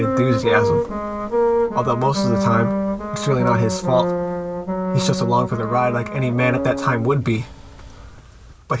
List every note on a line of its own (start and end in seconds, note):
0.00 0.42 C4
0.42 0.84 A#3
0.89 1.29 G#3
1.29 1.69 A#3
1.69 2.11 G#3
2.13 2.97 G3
2.97 3.37 G#3
3.37 3.80 F#3
3.82 4.66 F3
4.66 5.49 F#3
5.49 6.33 G#3
6.35 7.20 C#3